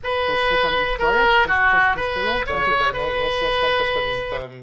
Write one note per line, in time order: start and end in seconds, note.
0.03 0.98 B4
0.98 1.47 A#4
1.47 1.96 F#4
1.96 2.45 B4
2.46 2.93 C#5
2.93 4.40 B4